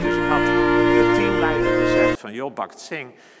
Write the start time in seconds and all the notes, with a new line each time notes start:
0.00 A#2 D4 F4 A#4
1.61 D#4 C5